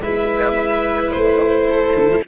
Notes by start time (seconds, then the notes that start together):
0.00 G#3 E4 B4 E5
1.10 A3 C5
1.70 A4